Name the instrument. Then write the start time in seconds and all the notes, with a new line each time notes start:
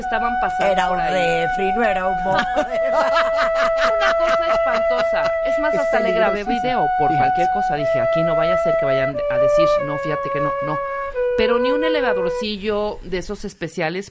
flute
0.00 F#5
2.68 E5
6.43 F#5
7.77 E5
9.13 D5
9.78 C#5
11.13 B4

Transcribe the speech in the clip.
estaban pasando Era por un ahí, refri, no era un modem. Una cosa espantosa. Es más, Es hasta le grabé peligrosísimo. Por Fíjate. cualquier cosa. Dije, aquí no vaya a ser que vayan a decir, no, fíjate que no, no. Pero ni un elevadorcillo de esos especiales